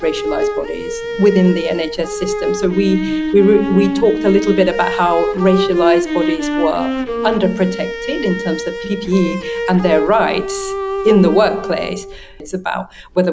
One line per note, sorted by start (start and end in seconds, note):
0.00 0.64 G#4
0.64 1.99 A#4
2.03 2.70 G#4
2.70 3.36 D#4
3.36 4.03 C#4
4.03 4.69 D#4
4.69 5.03 A#4
5.03 5.37 G#4
5.39 5.72 G4
5.72 6.05 F4
6.05 6.38 D#4
6.38 6.72 D4
6.76 7.07 C4
7.07 7.40 A#3
7.41 9.09 A#4
9.11 9.42 C5
9.42 9.75 A#4
9.78 10.11 G#4
10.11 12.13 G4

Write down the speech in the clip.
racialized bodies within the NHS system. So we we we talked a little bit about how racialized bodies were underprotected in terms of PPE and their rights in the workplace. It's about whether